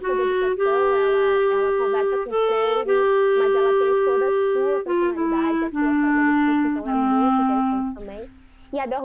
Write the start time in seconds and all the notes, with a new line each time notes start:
0.00 F#4
0.56 G4
2.28 A4
2.85 G4
4.85 F4
5.13 E4
5.71 D4
6.82 C4